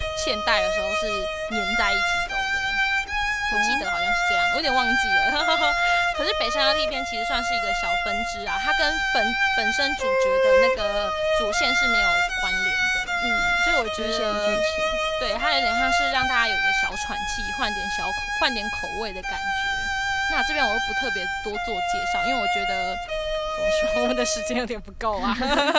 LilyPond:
\new Staff \with { instrumentName = "violin" } { \time 4/4 \tempo 4 = 78 dis''2 f''4 g''4 | gis''4 f''4 g''4 f''4 | dis''4 f''2 g''4~ | g''4 c''4 dis''4 f''4 |
fis''4 f''4 dis''2 | f''4 g''4 gis''2~ | gis''4 g''2. | f''2 dis''2 | }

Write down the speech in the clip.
现代的时候是粘在一起走的。我记得好像是这样，我有点忘记了。可是北山妖帝篇其实算是一个小分支啊，它跟本本身主角的那个主线是没有关联的。嗯，所以我觉得剧情，对，它有点像是让大家有一个小喘气，换点小口，换点口味的感觉。那这边我又不特别多做介绍，因为我觉得怎么说， 我们的时间有点不够啊。